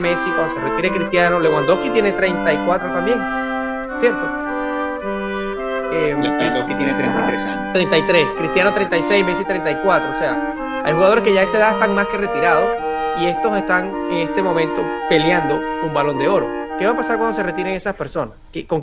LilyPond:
<<
  \new Staff \with { instrumentName = "flute" } { \time 4/4 \tempo 4 = 108 c''2. f''4~ | f''4 e''2 d''4~ | d''2 e''4 fis''4 | g''2 ais''4 gis''4 |
ais''4 g''2 gis''4 | ais''2 f''4 g''4~ | g''8 gis''8 ais''4. gis''8 g''4 | ais''4. gis''8 g''2 | }
  \new Staff \with { instrumentName = "oboe" } { \time 4/4 g'4 a'8 b'8 c''2 | b'4 g'2 fis'4 | g'4 b'4 c''8 b'8 a'4 | b'2 d''4 dis''4 |
f''4 ais'2 c''8 d''8 | dis''2 d''4 dis''4 | ais'1~ | ais'1 | }
  \new Staff \with { instrumentName = "clarinet" } { \time 4/4 e'2 a'8 g'8 f'4 | d'4 c'2 d'4~ | d'4 g'2 d'4~ | d'2 g'2 |
f'4 dis'2~ dis'8 f'8 | g'8 gis'8 ais'2. | dis'4 f'8 dis'8 f'4 dis'4~ | dis'4 f'4 dis'2 | }
  \new Staff \with { instrumentName = "bassoon" } { \time 4/4 c'8 b8 a8 g8 f8 e8 d4 | g4 c4 c'2 | b4 g4 c'4 d'4 | g2. c'4 |
d'4 dis'4. d'8 c'4 | g8 f8 g8 gis8 ais4 dis4 | dis'4 d'2 dis'4~ | dis'4 d'4 dis'2 | }
>>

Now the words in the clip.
Messi, cuando se retire Cristiano. Lewandowski tiene 34 también, ¿cierto? Eh, Lewandowski tiene 33 años. 33, Cristiano 36, Messi 34. O sea, hay jugadores que ya a esa edad están más que retirados y estos están en este momento peleando un balón de oro. ¿Qué va a pasar cuando se retiren esas personas? ¿Con